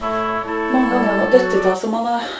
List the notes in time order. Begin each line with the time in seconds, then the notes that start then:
0.00 A2 A3 E4 C#5
0.42 A3 E4 A4
0.89 G3
1.31 F#3 F#4
1.53 D5